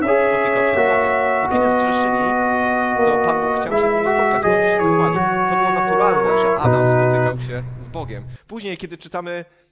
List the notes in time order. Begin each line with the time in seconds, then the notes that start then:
0.00 C#4 C#5 E5
0.07 G#4
0.75 A#3 F#4
1.50 B3 B4 D#5
2.96 A#3
3.68 G#3 E4 E5
4.05 F#4
4.42 F#3 G#4 D#5
4.79 E3 C#5
5.14 F#3 F#4
5.86 A#4
6.26 E4
6.62 B2 D#4 F#4 B4